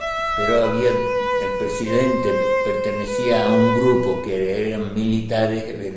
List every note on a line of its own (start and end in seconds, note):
0.00 0.61 E5
0.61 1.83 B4
1.85 3.06 C5
3.06 4.29 B4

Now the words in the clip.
pero había el presidente pertenecía a un grupo que eran militares,